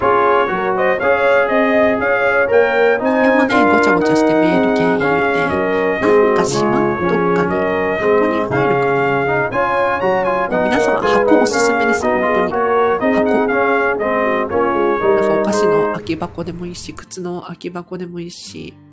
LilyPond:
<<
  \new Staff \with { instrumentName = "trumpet" } { \time 4/4 \tempo 4 = 120 cis''4. dis''8 f''4 dis''4 | f''4 g''4 gis''4 f''4 | fis''2 f''4 dis''4~ | dis''4 cis''2 dis''4~ |
dis''4 f''2 gis''4 | ais''8 gis''8 fis''4 gis''8 fis''8 f''4 | dis''4 cis''4 dis''8 fis''8 f''4 | dis''4 cis''2 c''4 | }
  \new Staff \with { instrumentName = "horn" } { \time 4/4 gis'4 ais'8 c''8 cis''4 dis''4 | cis''2 c''4 ais'4~ | ais'4 gis'2 ais'4 | gis'8 fis'8 f'4 gis'4 ais'4 |
gis'2. cis''4~ | cis''4 dis''8 cis''8 b'4 ais'8 gis'8 | fis'8 gis'8 ais'4 gis'2~ | gis'8 fis'8 f'4 ais'4 gis'4 | }
  \new Staff \with { instrumentName = "trombone" } { \time 4/4 f'4 fis'4 gis'2~ | gis'4 ais'4 dis'4 f'4 | dis'2 cis'2 | c'4 gis4 cis'2 |
c'4 cis'4. dis'8 f'4 | fis'8 f'8 dis'4 f'8 dis'8 cis'4 | dis'8 f'8 fis'4 dis'4 cis'4 | c'4 cis'4 dis'2 | }
  \new Staff \with { instrumentName = "tuba" } { \time 4/4 cis'4 fis4 cis'4 c'4 | cis'4 ais4 c'4 d'4 | dis'4 c'4 cis'4 fis4 | gis4 cis4 f4 fis4 |
gis4 cis2 cis'4 | fis4 b8 ais8 gis4 ais4 | b4 ais4 c'4 cis'4 | gis4 ais8 gis8 g4 gis4 | }
>>